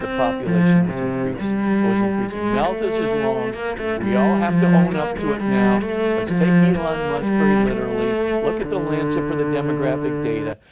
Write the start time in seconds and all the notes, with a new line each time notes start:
0.00 C4
0.46 F3
0.87 C3
1.40 G3
2.30 G#3
2.65 A3
3.53 A#3
3.78 A3
4.01 G3
4.47 F3
4.92 A#3
5.18 G#3
5.40 G3
5.81 A3
6.29 F3
6.76 A#3
7.21 G3
7.69 A3
8.63 D3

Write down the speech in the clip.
the population was increase was increasing. Malthus is wrong. We all have to own up to it now. Let's take Elon Musk very literally. Look at the Lancet for the demographic data